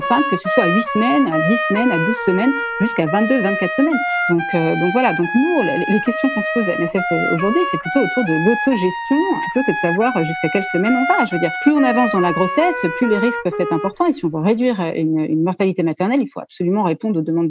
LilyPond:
\new Staff \with { instrumentName = "trumpet" } { \time 4/4 \tempo 4 = 138 cis''4 dis''4 cis''4 dis''4 | b'4 ais'2 dis''4~ | dis''4 f''4 g''2 | gis''2 dis''2 |
f''4 cis''4 fis''4 gis''4 | ais''2 gis''4 fis''4~ | fis''4 f''4 fis''4 dis''4 | cis''4 b'4 ais'4 gis'4 | }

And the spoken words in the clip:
simple, que ce soit à 8 semaines, à 10 semaines, à 12 semaines, jusqu'à 22, 24 semaines. Donc, euh, donc voilà. Donc nous, les, les questions qu'on se pose à MSF aujourd'hui, c'est plutôt autour de l'autogestion plutôt que de savoir jusqu'à quelle semaine on va. Je veux dire, plus on avance dans la grossesse, plus les risques peuvent être importants. Et si on veut réduire une, une mortalité maternelle, il faut absolument répondre aux demandes